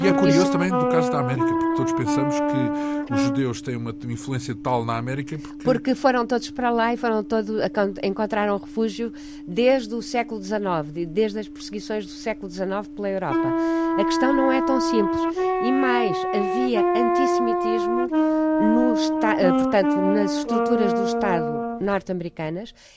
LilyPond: \new Staff \with { instrumentName = "saxophone" } { \time 4/4 \tempo 4 = 88 cis'4 b4 e'4 d'4~ | d'8 cis'8 d'2.~ | d'1~ | d'1~ |
d'2.~ d'8 e'8~ | e'2~ e'8 fis'4.~ | fis'8 f'2 dis'4.~ | dis'8 c'8 d'4 ais2 | }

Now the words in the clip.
E é curioso isso... também do caso da América, porque todos pensamos que os judeus têm uma influência tal na América porque... porque foram todos para lá e foram todos, encontraram refúgio desde o século XIX, desde as perseguições do século XIX pela Europa. A questão questão não é tão simples. E mais, havia antissemitismo no, eh, portanto, nas estruturas do Estado norte-americanas